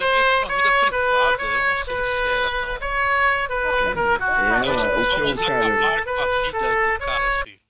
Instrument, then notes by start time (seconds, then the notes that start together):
oboe
0.00 C5
0.48 C#5
0.91 B4
1.38 C#5
1.87 B4
2.80 C#5
3.49 B4
3.95 A#4
4.19 F#4
4.65 B4
5.36 A4
6.05 B4
6.52 A4
7.00 C#5